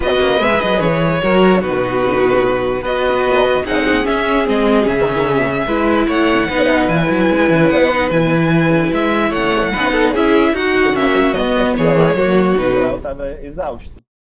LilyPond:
<<
  \new Staff \with { instrumentName = "violin" } { \time 4/4 \tempo 4 = 148 dis''4 e''8 dis''8 cis''2 | b'2. dis''4~ | dis''4 fis''4 e''4 dis''4 | e''2. fis''4~ |
fis''4 gis''2 fis''4 | gis''2 e''4 fis''4~ | fis''4 e''4 fis''4 e''4 | dis''4 cis''2 b'4 | }
  \new Staff \with { instrumentName = "violin" } { \time 4/4 b'2. ais'4 | fis'2. b'4~ | b'4 gis'2.~ | gis'2 b'4 cis''4 |
b'1~ | b'2. cis''4 | b'8 a'8 gis'4 fis'2~ | fis'4 gis'4 fis'2 | }
  \new Staff \with { instrumentName = "viola" } { \time 4/4 fis'4 gis'2 fis'4 | dis'2. fis'4~ | fis'4 dis'4 cis'4 c'4 | cis'2 e'2 |
dis'4 e'2~ e'8 dis'8 | e'1 | dis'4 e'4 fis'4 cis'4 | b4. ais16 gis16 ais4 dis'4 | }
  \new Staff \with { instrumentName = "cello" } { \time 4/4 b8 ais8 gis8 fis8 e4 fis4 | b,2. b4~ | b4 c'4 cis'4 gis4 | cis2 gis4 a4 |
b4 e8 fis8 gis8 e8 b4 | e2 gis4 a4 | b4 cis'4 dis'4 ais4 | b4 e4 fis4 b,4 | }
>>